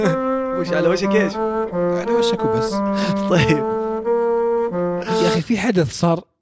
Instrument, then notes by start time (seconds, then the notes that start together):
bassoon
0.01 C4
0.66 F3
1.01 G3
1.32 A3
1.71 F3
2.04 A#3
2.36 A3
2.69 G3
3.35 A3
4.03 A#3
4.70 F3
5.05 A3